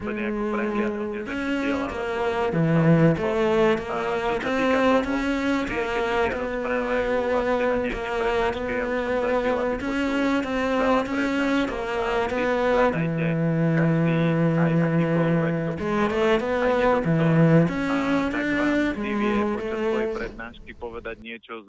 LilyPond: \new Staff \with { instrumentName = "cello" } { \time 4/4 \tempo 4 = 95 gis2 cis'4 ais4 | e4 a4 ais4 c'4 | cis'4 ais4 b2~ | b8 ais4 b2 cis'8~ |
cis'8 c'4 cis'4 ais4 b8~ | b8 e2.~ e8~ | e4 gis8 a8 b4 e4 | cis'4 d'4 gis4 a4 | }